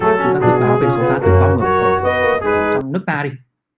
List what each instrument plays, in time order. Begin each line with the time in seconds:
0.00 tuba F#3, trombone A3, horn G#4, trumpet A4
0.17 trombone C#4, horn F#4
0.40 tuba B2, trombone D4, trumpet G#4
0.63 trombone G#3
0.80 tuba C#3, trombone C#4, horn F4
0.98 trombone B3
1.20 tuba F#2, trombone A#3, horn C#4, trumpet F#4
1.59 tuba F#3, trombone F#4, horn A#4, trumpet C#5
2.02 tuba B3, horn B4, trumpet D#5
2.22 tuba A#3
2.40 tuba G#3, horn D#4, trombone G#4, trumpet B4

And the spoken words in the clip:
Chúng ta dự báo về số ca tử vong ở ở ở, ở trong nước ta đi